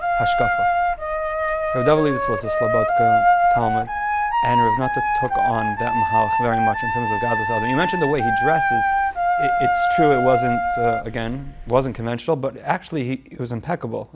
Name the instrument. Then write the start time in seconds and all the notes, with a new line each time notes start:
flute
0.00 F5
0.97 D#5
1.94 C#5
2.43 D#5
2.88 F5
3.59 F#5
3.87 G#5
4.31 A#5
4.80 G#5
5.29 G5
5.51 G#5
5.76 A5
6.49 G5
6.73 A5
8.18 G5
9.14 F5